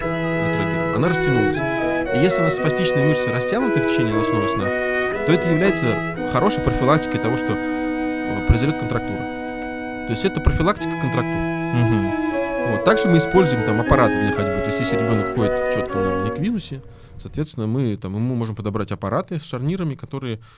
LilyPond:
<<
  \new Staff \with { instrumentName = "trumpet" } { \time 4/4 \tempo 4 = 117 e''2 fis''4 gis''4 | fis''8 e''8 dis''2 b'4 | cis''4 dis''4 e''2 | fis''1~ |
fis''1~ | fis''4 gis''2.~ | gis''4 fis''2 gis''4 | e''2 dis''4 cis''4 | }
  \new Staff \with { instrumentName = "horn" } { \time 4/4 b'2. e''8 dis''8 | cis''4 b'2 gis'4 | ais'4 b'2.~ | b'1~ |
b'1~ | b'1 | cis''2 b'8 a'8 gis'4~ | gis'4 fis'2. | }
  \new Staff \with { instrumentName = "cello" } { \time 4/4 gis'2 fis'4 e'4 | fis'2. e'4~ | e'4 fis'4 b4 gis'4 | dis'1~ |
dis'1~ | dis'4 e'2.~ | e'2 dis'2 | cis'2 b4 cis'4 | }
  \new Staff \with { instrumentName = "tuba" } { \time 4/4 e2~ e8 dis8 cis8 b8 | ais4 b2 e'4 | dis'8 cis'8 b4 gis8 fis8 e4 | b1~ |
b1~ | b4 e2 e'8 dis'8 | cis'8 b8 a4 b4 c'4 | cis'4 ais4 b4 ais4 | }
>>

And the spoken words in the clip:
ретрогирована, она растянулась. И если у нас спастичные мышцы растянуты в течение ночного сна, то это является хорошей профилактикой того, что э, произойдет контрактура. То есть это профилактика контрактур. Угу. Вот. Также мы используем там аппараты для ходьбы. То есть если ребенок ходит четко на, на эквинусе, Соответственно, мы там, ему можем подобрать аппараты с шарнирами, которые